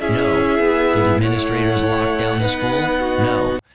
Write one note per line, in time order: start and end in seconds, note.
0.00 0.59 C#4
0.00 2.39 E4
0.00 1.21 G#4
0.00 1.20 E5
0.59 1.19 B3
1.22 2.41 A3
1.22 2.39 C#5
1.22 3.59 F#5
2.39 3.59 B3
2.39 3.59 D#4
2.39 2.99 B4
3.00 3.59 F#4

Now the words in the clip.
No. Did administrators lock down the school? No.